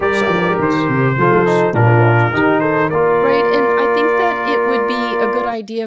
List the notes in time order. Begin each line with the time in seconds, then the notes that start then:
0.00 G3 G4 A#4 D5
0.27 F3
0.59 D#3 C5
0.88 C3
1.17 F3 F4 A4
1.45 D#4
1.73 A#2 D4 F4 A#4
2.32 D#3 D#4 G4
2.60 A4 C5
2.89 A#3 F4 A#4 D5